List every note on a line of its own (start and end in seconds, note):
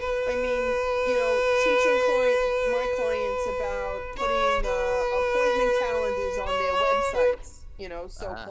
0.00 4.15 B4
4.16 4.62 C#5
4.63 6.46 B4
6.46 7.14 C#5
7.14 7.37 B4